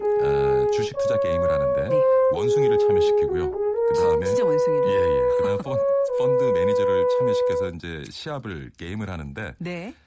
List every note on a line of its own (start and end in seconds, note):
0.00 0.91 G#4
0.94 1.87 C#5
1.87 2.34 C5
2.34 3.28 G#4
3.28 3.52 F#4
3.53 3.74 G#4
3.74 4.21 A#4
4.21 5.61 B4
5.64 6.08 C#5
6.08 7.72 B4